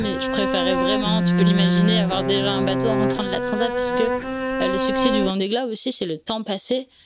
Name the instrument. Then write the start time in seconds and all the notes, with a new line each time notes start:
cello
0.02 C4
1.03 F3
2.12 C3
3.16 B3
4.22 C4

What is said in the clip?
Mais je préférais vraiment, tu peux l'imaginer, avoir déjà un bateau en rentrant de la Transat puisque euh, le succès du Vendée Globe aussi, c'est le temps passé.